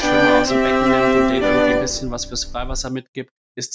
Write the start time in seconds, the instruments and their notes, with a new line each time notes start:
0.00 cello B3, viola D4, violin D5 G5
0.45 cello C4, viola C4, violin G4 E5
1.40 cello B3, viola D4, violin D5